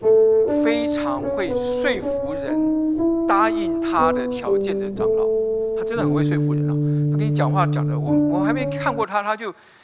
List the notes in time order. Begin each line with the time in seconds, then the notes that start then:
0.01 A3
0.47 D4
1.22 C#4
1.48 B3
2.02 C#4
2.47 D#4
2.98 E4
3.98 B3
4.45 G3
4.97 A3
5.96 D3
8.06 D4
8.56 C#4